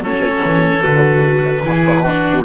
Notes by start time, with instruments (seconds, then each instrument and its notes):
0.00 double bass F#3, viola C#4, oboe A4, clarinet C#5
0.44 double bass E3
0.81 double bass D3, viola F#4, clarinet B4
1.64 double bass E3, viola E4, oboe G#4
2.02 viola D4, oboe F#4